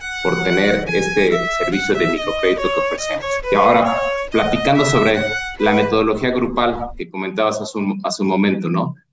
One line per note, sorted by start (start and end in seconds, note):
0.00 0.86 F#5
0.86 1.29 G#5
1.31 1.71 E5
1.71 1.93 F#5
1.94 2.15 E5
2.16 2.57 D#5
2.57 2.97 C#5
2.97 3.19 D#5
3.21 3.42 C#5
3.42 3.85 B4
3.85 4.27 C#5
4.31 4.74 D#5
4.74 5.13 E5
5.13 5.56 F#5
5.59 6.02 B4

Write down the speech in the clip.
por tener este servicio de microcrédito que ofrecemos. Y ahora, platicando sobre la metodología grupal que comentabas hace un, hace un momento, ¿no?